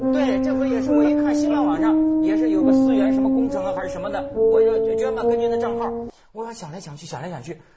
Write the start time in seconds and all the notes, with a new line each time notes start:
0.00 C4
0.86 D4
1.74 D#4
2.60 C4
3.46 C#4
4.34 A3
5.20 A#3